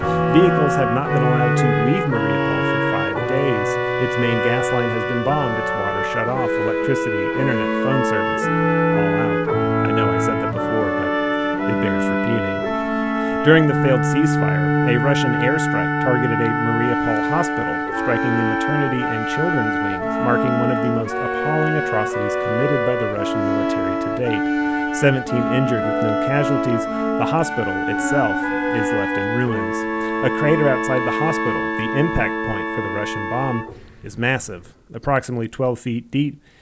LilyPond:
<<
  \new Staff \with { instrumentName = "clarinet" } { \time 4/4 \tempo 4 = 57 fis'4 b'4 cis''4 d''4~ | d''2 b'4 cis''4 | b'4 a'4 d''4 e''4~ | e''4 fis''2.~ |
fis''4 g''4 fis''4 e''4 | fis''4 d''4 e''4 fis''4 | e''2 fis''4 gis''4 | a''1 | }
  \new Staff \with { instrumentName = "trumpet" } { \time 4/4 cis'4 fis'8 gis'8 ais'4 b'4~ | b'4 a'4 b'4. a'8~ | a'8 gis'8 e'4 a'4 b'4 | a'1~ |
a'1 | cis''4 b'4 a'2~ | a'2. b'4 | cis''1 | }
  \new Staff \with { instrumentName = "clarinet" } { \time 4/4 ais4 b4 e'4 fis'4~ | fis'2 e'2 | d'4 cis'4 d'2 | cis'4 d'2.~ |
d'4 e'4 d'4 cis'4 | fis'2 e'4 d'4 | cis'8 d'8 e'8 cis'8 d'2 | e'1 | }
  \new Staff \with { instrumentName = "double bass" } { \time 4/4 e4 d4 cis4 b,4 | b4 fis4 gis4 a4 | e4 a,4 fis4 g4 | a4 d2. |
d'4 cis'4 d'4 a4 | ais4 b4 cis'4 d'4 | a8 b8 cis'8 a8 d'8 cis'8 b4 | a1 | }
>>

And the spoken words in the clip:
Vehicles have not been allowed to leave Mariupol for five days. Its main gas line has been bombed, its water shut off, electricity, internet, phone service all out. I know I said that before, but it bears repeating. During the failed ceasefire, a Russian airstrike targeted a Mariupol hospital, striking the maternity and children's wings, marking one of the most appalling atrocities committed by the Russian military to date. 17 injured with no casualties, the hospital itself is left in ruins. A crater outside the hospital, the impact point for the Russian bomb, is massive, approximately 12 feet deep